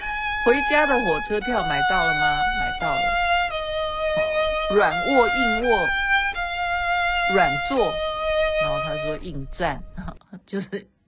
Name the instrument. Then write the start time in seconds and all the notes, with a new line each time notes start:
violin
0.00 G#5
1.41 F#5
2.80 F5
3.50 D#5
4.90 F5
5.63 G5
6.34 F5
7.76 D#5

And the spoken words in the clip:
回家的火车票买到了吗？买到了。哦，软卧硬卧，软座，然后他说硬站，就是